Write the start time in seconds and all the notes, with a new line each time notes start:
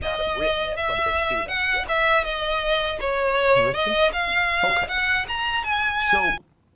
0.02 D#5
0.76 E5
1.48 F#5
1.88 E5
2.23 D#5
3.00 C#5
3.73 D#5
4.12 F5
4.88 F#5
5.27 A#5
5.63 G#5